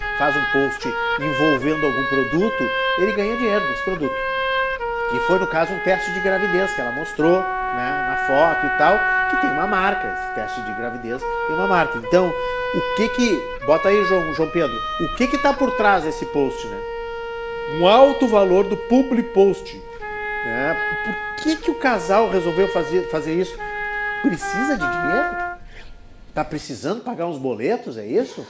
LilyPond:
\new Staff \with { instrumentName = "oboe" } { \time 4/4 \tempo 4 = 75 gis'4 ais'8 c''8 cis''4 c''4 | cis''4 c''4 ais'4 gis'4~ | gis'4 fis'2.~ | fis'2 ais'4 b'4~ |
b'4 cis''4 dis''4 cis''8 b'8 | ais'1~ | ais'4 gis'2 ais'4~ | ais'4. gis'4 g'8 f'4 | }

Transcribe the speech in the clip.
faz um post envolvendo algum produto, ele ganha dinheiro nesse produto. E foi, no caso, um teste de gravidez que ela mostrou né, na foto e tal, que tem uma marca. Esse teste de gravidez tem uma marca. Então, o que que. Bota aí, João, João Pedro. O que que está por trás desse post, né? Um alto valor do public post. Né? Por que, que o casal resolveu fazer, fazer isso? Precisa de dinheiro? Tá precisando pagar uns boletos, é isso?